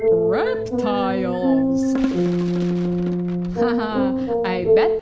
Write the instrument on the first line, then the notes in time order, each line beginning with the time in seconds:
tuba
0.00 A3
0.71 B3
1.42 C4
2.13 F3
3.56 A#3
3.94 C4
4.27 A#3
4.65 A3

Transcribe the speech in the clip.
Reptiles. Haha, I bet